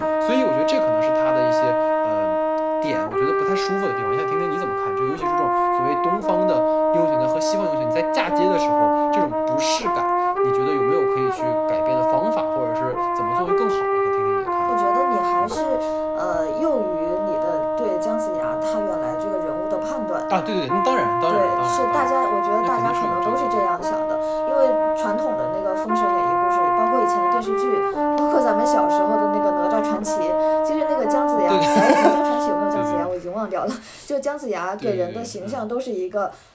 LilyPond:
\new Staff \with { instrumentName = "trombone" } { \time 4/4 \tempo 4 = 58 dis'2. g'4~ | g'4 f'4 dis'2 | d'4 dis'8 f'8 g'4 dis'4~ | dis'8 f'8 g'4 f'4 dis'4~ |
dis'1 | f'2. dis'4~ | dis'4 f'4. g'8 d'4~ | d'4 dis'4 d'2 | }